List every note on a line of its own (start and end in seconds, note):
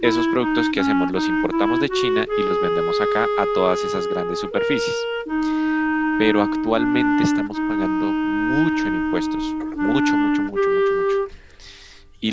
0.00 0.38 E4
0.39 0.73 D#4
0.73 1.10 C#4
1.12 1.48 D#4
1.48 1.86 E4
1.86 2.24 F#4
2.26 4.51 G#4
4.51 5.26 A#4
5.26 6.73 D#4
6.73 7.48 D4
7.51 9.74 D#4
9.74 10.49 D4
10.53 11.28 G4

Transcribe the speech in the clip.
esos productos que hacemos los importamos de China y los vendemos acá a todas esas grandes superficies. Pero actualmente estamos pagando mucho en impuestos, mucho, mucho, mucho, mucho, mucho. Y